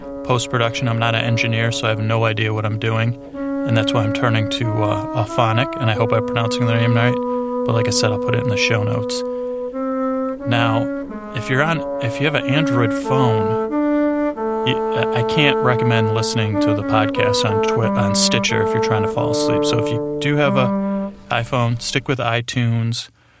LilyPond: \new Staff \with { instrumentName = "bassoon" } { \time 4/4 \tempo 4 = 91 cis1~ | cis4 cis'2 dis'4 | e'4 b2.~ | b2~ b8. c'4 cis'16~ |
cis'8. gis4 cis4 cis'4 a16~ | a8. d'4 a2~ a16~ | a4 d'8 cis'8 b8 a8 g4 | a4 d2 g4 | }